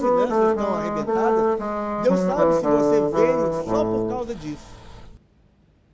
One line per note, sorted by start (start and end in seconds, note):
0.00 0.26 B3
0.29 0.55 A3
0.55 1.05 G#3
1.05 1.57 A3
1.58 2.08 G#3
2.08 2.34 F#3
2.35 2.61 E3
2.61 3.11 D3
3.11 3.63 E3
3.65 4.17 A2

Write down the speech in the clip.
finanças estão arrebentadas. Deus sabe se você veio só por causa disso.